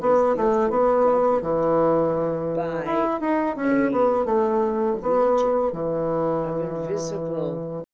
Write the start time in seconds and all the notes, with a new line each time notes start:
0.00 B3
0.36 A3
0.70 B3
1.41 E3
2.84 E4
3.20 D#4
3.56 C#4
3.92 B3
4.25 A3
5.02 B3
5.72 E3